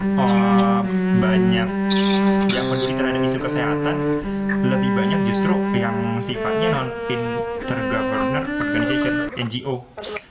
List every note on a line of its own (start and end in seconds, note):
0.00 0.82 G3
0.82 1.67 F#3
1.67 2.51 G3
2.53 3.38 C3
3.38 4.23 D3
4.23 6.33 G3
6.33 6.76 A3
6.76 7.61 A#3
7.62 8.45 C4
8.45 9.29 D4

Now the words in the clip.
eh, banyak yang peduli terhadap isu kesehatan lebih banyak justru yang sifatnya non intergovernor organization NGO